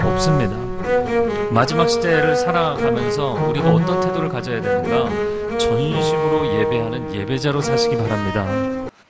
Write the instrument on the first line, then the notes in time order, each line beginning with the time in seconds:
double bass
0.00 F#3
0.85 B3
1.07 A#3
1.27 G#3
1.68 A#3
2.10 B3
2.78 A#3
2.94 G#3
3.37 D#3
3.60 E3
3.80 F#3
4.62 B3
4.85 A#3
5.08 G#3
5.49 A#3
5.92 D#3
7.63 A#3
8.07 D#4
8.44 C4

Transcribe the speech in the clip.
없습니다. 마지막 시대를 살아가면서 우리가 어떤 태도를 가져야 되는가? 전심으로 예배하는 예배자로 사시기 바랍니다.